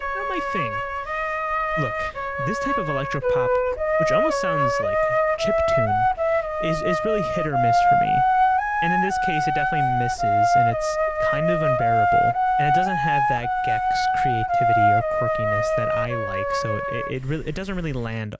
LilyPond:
\new Staff \with { instrumentName = "flute" } { \time 4/4 \tempo 4 = 112 cis''2 dis''2 | cis''2 b'4 dis''4 | cis''4 dis''4 e''4 fis''8 e''8 | dis''2 f''4 fis''4 |
gis''4 fis''2 f''4 | dis''2 f''4 fis''4 | gis''4 fis''2 f''4 | dis''2 cis''2 | }